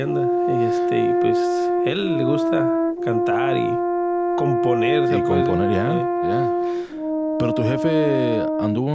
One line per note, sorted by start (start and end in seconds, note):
0.00 1.97 F4
1.98 2.96 E4
2.96 6.89 F4
6.89 8.83 D#4